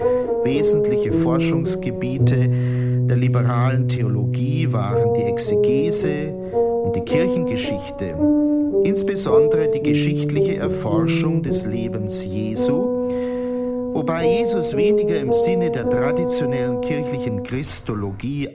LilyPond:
\new Staff \with { instrumentName = "tuba" } { \time 4/4 \tempo 4 = 110 b8 ais8 gis4 e4 fis4 | b,1~ | b,4 ais4 gis4 fis4 | ais4 b4 cis'4 d'4 |
g4 a4 d4 g8 fis8 | e4 fis2 b4~ | b2 ais4 gis4 | ais4 b2. | }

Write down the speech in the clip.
Wesentliche Forschungsgebiete der liberalen Theologie waren die Exegese und die Kirchengeschichte, insbesondere die geschichtliche Erforschung des Lebens Jesu, wobei Jesus weniger im Sinne der traditionellen kirchlichen Christologie